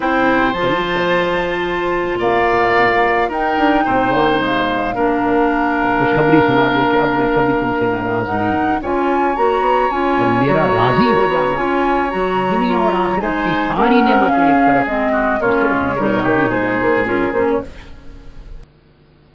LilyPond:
<<
  \new Staff \with { instrumentName = "flute" } { \time 4/4 \tempo 4 = 109 g''4 a''2. | f''2 g''2 | f''1~ | f''2. fis''4 |
gis''4 ais''4 gis''4 ais''4~ | ais''4 gis''4 ais''2 | gis''4 fis''4 f''4 dis''4 | cis''2 c''4 ais'8 c''16 cis''16 | }
  \new Staff \with { instrumentName = "oboe" } { \time 4/4 c''1 | d''2 ais'4 c''4~ | c''4 ais'2.~ | ais'1 |
cis''1~ | cis''1 | c''4 ais'4 gis'4. fis'8 | f'4 ais'8 g'8 gis'2 | }
  \new Staff \with { instrumentName = "clarinet" } { \time 4/4 e'4 f'2.~ | f'2 dis'2~ | dis'4 d'2.~ | d'2. dis'4 |
f'4 fis'4 f'4 fis'4~ | fis'4 f'4 fis'4 f'4 | dis'4 cis'2 c'4 | cis'4 dis'2 f'8 cis'8 | }
  \new Staff \with { instrumentName = "bassoon" } { \time 4/4 c'4 f2. | ais2 dis'8 d'8 c'8 ais8 | gis4 ais2.~ | ais2. dis'4 |
cis'4 ais8 b8 cis'4 fis8 gis8 | ais8 b8 cis'4 fis2 | gis4 ais8 c'8 cis'4 gis4 | ais8 gis8 g8 dis8 gis8 ais8 cis'8 ais8 | }
>>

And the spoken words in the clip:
انہیں میرے قریب کر دیا جائے، کیونکہ میں ان سے راضی ہو گیا ہوں۔ مریدوان من اللہ اکبر، اور خوشخبری سنا دو کہ اب میں کبھی تم سے ناراض نہیں ہوں گا اور میرا راضی ہو جانا دنیا اور آخرت کی ساری نعمتیں ایک طرف اور صرف میرے راضی ہو جانے کی نعمت ایک طرف۔